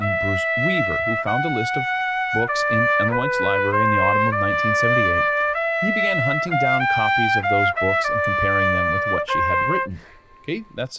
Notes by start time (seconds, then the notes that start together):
0.00 E5
1.26 F#5
2.48 D5
3.11 B4
3.72 C5
4.31 D5
5.54 E5
6.50 F5
6.80 G5
7.42 F5
7.76 E5
8.04 D5
9.28 C5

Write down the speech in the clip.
named Bruce Weaver who found a list of books in Ellen White's library in the autumn of 1978. And he began hunting down copies of those books and comparing them with what she had written. Okay, that's